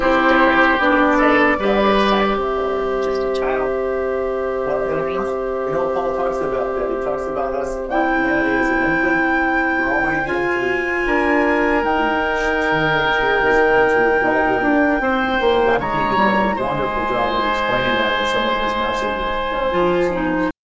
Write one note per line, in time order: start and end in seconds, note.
0.00 0.78 C4
0.00 0.78 E4
0.00 1.17 G4
0.00 0.80 C5
0.79 1.58 B3
0.79 1.59 D4
0.79 2.37 D5
1.17 1.57 A4
1.58 2.35 G3
1.58 7.91 G4
1.58 2.37 B4
2.35 10.25 C4
2.35 11.06 C5
2.35 7.89 E5
7.89 10.25 E4
7.89 10.25 G5
10.25 11.81 F4
10.25 11.05 F4
10.25 11.83 G#5
11.06 11.84 D4
11.06 15.01 A#4
11.81 19.70 D#4
11.81 13.40 D#4
11.81 15.79 G5
13.40 14.19 D#3
14.23 14.62 D#4
14.62 15.00 D4
15.00 15.39 C4
15.00 15.79 C5
15.40 15.79 A#3
15.79 16.16 G#3
15.79 16.55 C#5
15.79 16.59 A#5
16.16 16.55 G3
16.55 19.72 G#3
16.55 20.50 C5
16.55 20.51 G#5
19.71 20.51 F3
19.71 20.10 F4
20.13 20.51 D#4